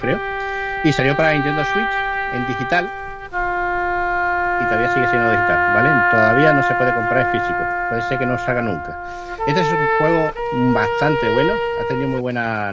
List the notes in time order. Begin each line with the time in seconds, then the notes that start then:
0.00 G4
3.31 F4
9.38 A4
10.35 A#4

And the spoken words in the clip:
creo, y salió para Nintendo Switch en digital y todavía sigue siendo digital, ¿vale? Todavía no se puede comprar en físico, puede ser que no salga nunca. Este es un juego bastante bueno, ha tenido muy buena